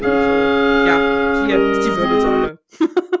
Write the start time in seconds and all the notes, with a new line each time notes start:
0.00 C#4 G#4 F5
1.48 G3 A#4 D#5
1.99 G#3 C4 G#4
2.21 F#4